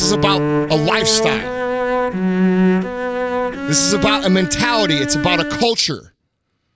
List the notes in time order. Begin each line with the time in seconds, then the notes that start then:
0.00 D3
0.69 A3
1.41 B3
2.12 F#3
2.82 B3
3.54 C#4
4.23 D4